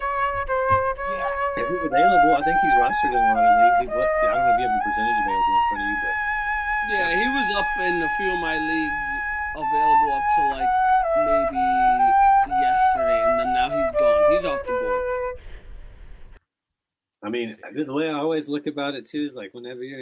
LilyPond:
\new Staff \with { instrumentName = "flute" } { \time 4/4 \tempo 4 = 125 cis''4 c''4 cis''2 | f''4 g''4 gis''8 g''8 f''4 | dis''4 f''8 fis''8 gis''4 ais''4 | gis''1~ |
gis''1 | a''4 gis''4 fis''4 e''4 | fis''4 g''4 fis''4 e''4 | fis''8 e''8 d''4 cis''8 b'4. | }